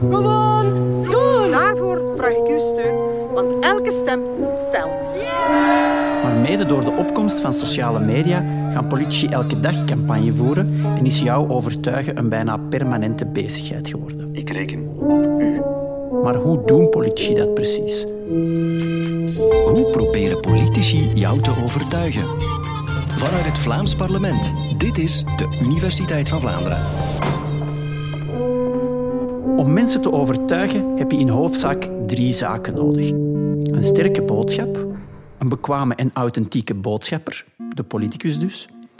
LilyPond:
\new Staff \with { instrumentName = "tuba" } { \time 4/4 \tempo 4 = 55 b,4 b4 ais4 b4 | cis'4 d'2 d4~ | d1~ | d4.~ d16 d'8 cis'8 b8 a8 gis16~ |
gis8. e4 a4 a,4 d16~ | d1~ | d2 b4 c'4~ | c'4 fis4 d4 g4 | }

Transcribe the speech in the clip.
Gewoon doen! Daarvoor vraag ik uw steun, want elke stem telt. Maar mede door de opkomst van sociale media gaan politici elke dag campagne voeren en is jou overtuigen een bijna permanente bezigheid geworden. Ik reken op u. Maar hoe doen politici dat precies? Hoe proberen politici jou te overtuigen? Vanuit het Vlaams parlement. Dit is de Universiteit van Vlaanderen. Om mensen te overtuigen heb je in hoofdzaak drie zaken nodig. Een sterke boodschap, een bekwame en authentieke boodschapper, de politicus dus,